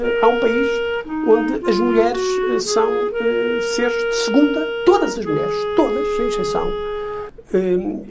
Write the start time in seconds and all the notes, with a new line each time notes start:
0.00 A#4
1.04 D#4
1.61 F4
2.10 F#4
2.63 G#4
3.11 A#4
5.23 G#4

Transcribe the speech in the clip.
há um país onde as mulheres uh, são seres de segunda, todas as mulheres, todas, sem exceção, um,